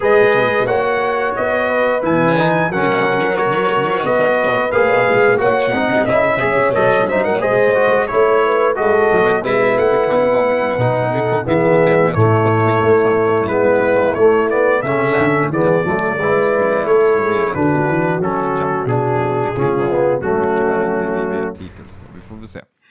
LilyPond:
<<
  \new Staff \with { instrumentName = "trumpet" } { \time 4/4 \tempo 4 = 89 dis''4 fis''4 dis''4 gis''4 | fis''4 cis''4 dis''4 f''4 | fis''4 e''4 dis''8 e''16 fis''16 dis''4 | cis''4 dis''4 e''8 fis''4.~ |
fis''4 e''4 cis''2 | b'4 cis''8 d''8 e''4 d''4~ | d''4 cis''4 b'4 a'4 | gis'2 fis'2 | }
  \new Staff \with { instrumentName = "horn" } { \time 4/4 b'4 cis''4. b'4. | ais'2 b'2 | cis''8 dis''4 cis''4 c''16 ais'16 c''4 | cis''8 b'8 a'4 b'2~ |
b'8 a'8 gis'4 e'2~ | e'2 a'4 gis'8 a'8 | b'4 a'8 gis'8 fis'2~ | fis'4 f'4 cis'2 | }
  \new Staff \with { instrumentName = "trombone" } { \time 4/4 gis'4 fis'2 e'8 dis'8 | cis'4 fis'2 gis'4 | fis'8 dis'8 e'8 gis'8 a'8 dis'8 gis'8 fis'8 | e'4 fis'4 e'2 |
dis'4 b4 a2 | b4 a8 b8 cis'4 b8 a8 | e'2 d'4 cis'4 | d'4 cis'8 b8 a2 | }
  \new Staff \with { instrumentName = "tuba" } { \time 4/4 gis4 ais4 b4 e4 | fis2 b4 ais8 gis8 | ais8 c'8 cis'4 fis4 gis4 | a4 gis8 fis8 gis8 a8 b4 |
b,4 e4 a,4 a4 | gis4 a4 cis8 d8 e8 fis8 | gis4 a4 d8 e8 fis4 | b,4 cis4 fis2 | }
>>